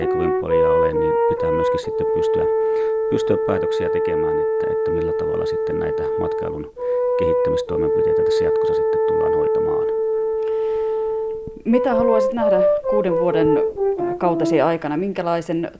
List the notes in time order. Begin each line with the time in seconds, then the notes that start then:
0.00 F#4
0.47 B4
0.92 A#4
1.37 B4
1.83 A4
6.76 B4
7.67 A4
11.71 B4
11.90 C5
12.38 D5
12.83 C5
13.07 B4
13.28 A4
13.76 G4
13.97 F4
14.20 E4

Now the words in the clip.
ei kovin paljon ole, niin pitää myöskin sitten pystyä, pystyä päätöksiä tekemään, että, että millä tavalla sitten näitä matkailun kehittämistoimenpiteitä tässä jatkossa sitten tullaan hoitamaan. Mitä haluaisit nähdä kuuden vuoden kautesi aikana? Minkälaisen